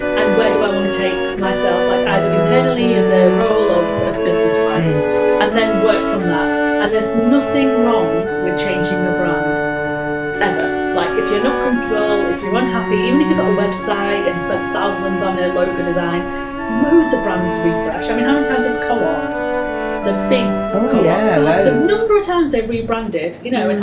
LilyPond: <<
  \new Staff \with { instrumentName = "clarinet" } { \time 4/4 \tempo 4 = 87 b'4 cis''4 d''4 e''4 | d''2 cis''4 b'4 | e''4 fis''4 e''2 | fis''1 |
gis''2 ais''2 | gis''1 | a''2 fis''2~ | fis''4 e''2 fis''4 | }
  \new Staff \with { instrumentName = "viola" } { \time 4/4 fis'2. gis'4 | a'4 b'4 a'4 gis'4 | a'1~ | a'1 |
d''4 cis''2.~ | cis''1~ | cis''2 a'2 | b'2 a'2 | }
  \new Staff \with { instrumentName = "horn" } { \time 4/4 d'4 cis'4 b2 | fis'4 e'2 d'4 | e'4 d'4 cis'2 | d'2. fis'4~ |
fis'4 f'4 fis'2 | f'1 | e'2 d'2~ | d'2 cis'4 a4 | }
  \new Staff \with { instrumentName = "cello" } { \time 4/4 b4 ais4 b4 e4 | fis4 gis4 a4 b4 | cis'4 d'4 a2 | d2. d'4 |
cis'8 b8 cis'4 fis2 | cis'1~ | cis'4 a4 d'4. cis'8 | b8 a8 g4 a4 d4 | }
>>